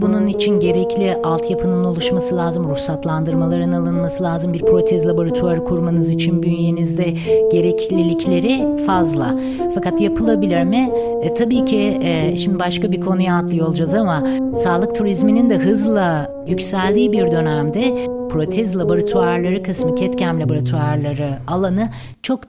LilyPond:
\new Staff \with { instrumentName = "tuba" } { \time 4/4 \tempo 4 = 91 fis8 gis8 ais2 b4 | cis'4 c'4 cis'4 a4 | b4 e2 a4 | e'8 c'8 d'8 e'8 c'8 f'8 e'8 d'8 |
c'8 ais4 c'4 f4.~ | f4 cis'8 c'8 ais4 c'4 | cis'4 fis8 gis8 ais4 b4 | fis8 gis8 ais8 fis8 b4 b,4 | }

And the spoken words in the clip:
bunun için gerekli altyapının oluşması lazım, ruhsatlandırmaların alınması lazım. Bir protez laboratuvarı kurmanız için bünyenizde gereklilikleri fazla. Fakat yapılabilir mi? E, tabii ki e, şimdi başka bir konuya atlıyor olacağız ama sağlık turizminin de hızla yükseldiği bir dönemde protez laboratuvarları kısmı, ketkem laboratuvarları alanı çok